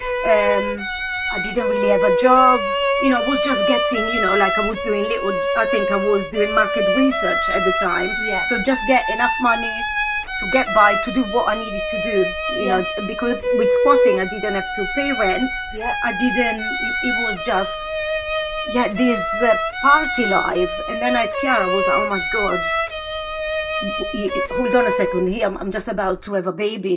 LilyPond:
\new Staff \with { instrumentName = "violin" } { \time 4/4 \tempo 4 = 76 b'4 fis''4 b'4 cis''4 | d''4 e''4 cis''2 | d''4 e''4 fis''4 a''4 | gis''4 fis''8 e''8 dis''2~ |
dis''4 b'4 fis''2 | gis''4 fis''4 dis''2 | e''4 fis''4 dis''4 cis''4 | fis''8 e''8 dis''4.~ dis''16 cis''16 b'4 | }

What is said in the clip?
Um, I didn't really have a job. You know, I was just getting, you know, like I was doing little. I think I was doing market research at the time. Yeah. So just get enough money to get by to do what I needed to do. You Yeah. know, because with squatting, I didn't have to pay rent. Yeah. I didn't. It, it was just, yeah, this uh, party life. And then I had Chiara. I was like, oh my god. Hold on a second. Here, I'm, I'm just about to have a baby.